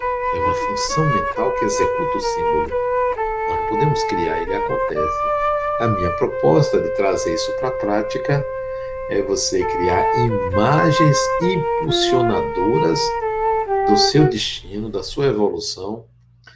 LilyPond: \new Staff \with { instrumentName = "flute" } { \time 4/4 \tempo 4 = 134 b'2 cis''4 b'4~ | b'4 ais'4 b'4 a'4~ | a'2 ais'8 c''8 d''4~ | d''2 c''2~ |
c''1~ | c''4. a'4. b'8 c''8~ | c''4. ais'4 f'4 ais'8~ | ais'4. a'4 g'4 fis'8 | }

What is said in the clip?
É uma função mental que executa o símbolo. Nós não podemos criar, ele acontece. A minha proposta de trazer isso para a prática é você criar imagens impulsionadoras do seu destino, da sua evolução,